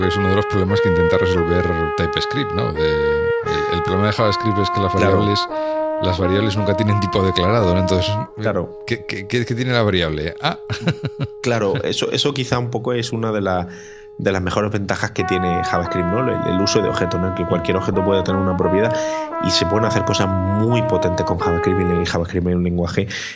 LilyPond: \new Staff \with { instrumentName = "trombone" } { \time 4/4 \tempo 4 = 87 gis'4 ais'4 gis'2 | ais'4 gis'4 f'2 | dis'4 cis'8 dis'8 f'4 dis'4 | gis'1~ |
gis'1~ | gis'2 fis'4 e'4~ | e'2 dis'8 cis'8 dis'4 | e'2 dis'4 gis'4 | }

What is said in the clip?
que es uno de los problemas que intenta resolver TypeScript. ¿no? De, el, problema de JavaScript es que las variables las variables nunca tienen tipo declarado, ¿no? Entonces, claro. ¿qué, tiene la variable? Ah. claro, eso, eso quizá un poco es una de las de las mejores ventajas que tiene JavaScript, ¿no? El, uso de objetos, ¿no? En que cualquier objeto puede tener una propiedad y se pueden hacer cosas muy potentes con JavaScript. Y JavaScript es un lenguaje